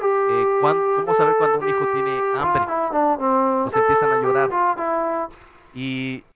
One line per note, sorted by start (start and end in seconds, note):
0.00 1.06 G4
1.06 1.60 A4
1.60 2.40 G4
2.42 2.67 F4
2.67 2.92 E4
2.92 3.18 D4
3.18 3.71 C4
3.72 4.23 A4
4.23 4.50 G4
4.50 4.76 F4
4.76 5.30 E4